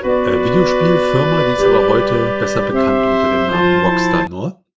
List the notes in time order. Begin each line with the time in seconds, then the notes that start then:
0.00 B3 F#4 B4
0.07 D5
1.56 G3 G4
2.71 C4 C5 E5
3.48 F3 F4 A5
3.86 E4